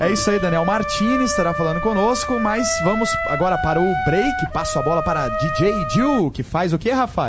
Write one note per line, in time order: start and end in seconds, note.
0.00 2.56 D5
2.56 3.41 E5
3.41 4.48 F#5
4.50 6.21 D#5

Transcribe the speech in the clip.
É isso aí, Daniel Martinez estará falando conosco, mas vamos agora para o break. Passo a bola para DJ Dil, que faz o quê, Rafa?